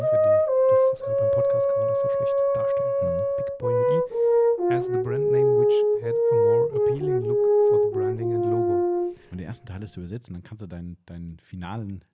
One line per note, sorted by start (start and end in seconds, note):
0.00 0.47 D#5
0.47 0.95 C5
0.99 3.61 C#5
3.61 4.09 B4
4.10 4.58 A#4
4.58 4.80 F4
4.80 5.04 F#4
5.05 6.01 G#4
6.02 6.71 A#4
6.71 6.95 G#4
6.99 7.21 F#4
7.21 7.91 G#4
7.91 8.15 F#4
8.19 9.15 F4